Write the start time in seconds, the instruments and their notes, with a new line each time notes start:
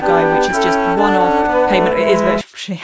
0.00 cello B3, trombone D4, saxophone G4, flute G5
0.51 cello C#4, trombone E4, saxophone A4
0.96 trombone D4, cello D4, flute F#5
1.21 cello C#4
1.46 cello B3, saxophone B4
1.72 cello A3
1.92 cello G#3, trombone E4, flute E5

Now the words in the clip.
go, which is just one off payment. It is literally,